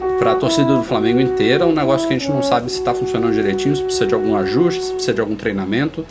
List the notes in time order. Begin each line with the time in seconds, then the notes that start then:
0.00 F#4
0.42 E4
0.88 F#4
1.76 E4
2.17 C#4
2.62 F#4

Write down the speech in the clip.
para a torcida do Flamengo inteira, um negócio que a gente não sabe se está funcionando direitinho, se precisa de algum ajuste, se precisa de algum treinamento.